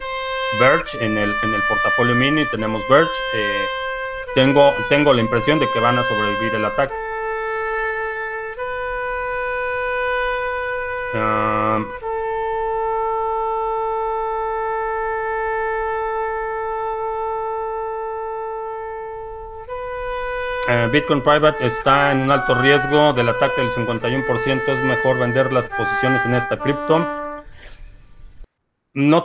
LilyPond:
\new Staff \with { instrumentName = "oboe" } { \time 4/4 \tempo 4 = 70 c''4 d''2 c''4~ | c''4 b'4 c''2 | a'2 b'2~ | b'2 a'2~ |
a'1~ | a'2. b'4~ | b'4 a'8 g'8 fis'4 b'4 | a'2 g'4 d'4 | }